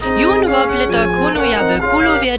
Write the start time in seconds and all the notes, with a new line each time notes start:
0.00 C4 D#4 G#4 D#5
0.46 C#4 F5
0.69 F#5
0.87 F3 G#5
1.14 C4
1.33 A#3 C#4 A#4 F#5
1.57 C4 D#4
1.79 C#4 F4 G#4 F5
2.03 G4 A#4